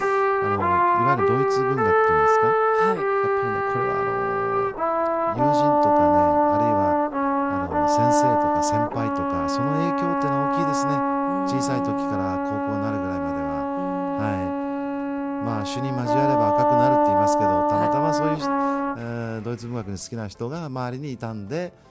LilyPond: \new Staff \with { instrumentName = "trombone" } { \time 4/4 \tempo 4 = 101 g'4 f'4 g'4 a'4~ | a'4 g'2. | e'4 d'2. | cis'4 d'2 cis'4~ |
cis'1~ | cis'1~ | cis'2. d'4~ | d'2. cis'4 | }